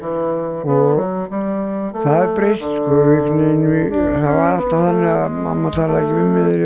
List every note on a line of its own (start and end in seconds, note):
0.00 0.65 E3
0.66 0.96 B3
0.96 1.28 F#3
1.30 1.92 G3
1.92 2.58 A3
2.59 3.89 D3
3.89 4.22 D4
4.24 4.56 C#4
4.56 4.85 B3
4.85 5.17 A3
5.20 5.85 G#3
5.85 6.51 A3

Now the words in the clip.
og það er breyst sko, það var alltaf þannig að mamma talaði ekki við mig þegar